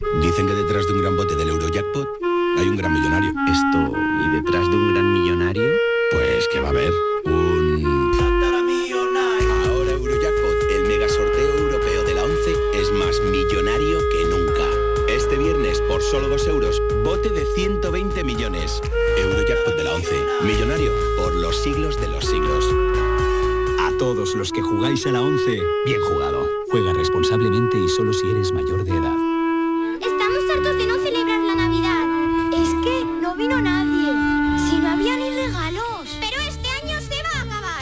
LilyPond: \new Staff \with { instrumentName = "clarinet" } { \time 4/4 \tempo 4 = 54 gis'2 f'8 dis'8 cis'8 dis'8 | f'4 ais'4 gis'8 fis'8 f'4 | fis'4 gis'2.~ | gis'1~ |
gis'4 ais'4 gis'2 | fis'2 e'8 fis'8 gis'4 | fis'2 e'4 fis'4 | e'2 d'2 | }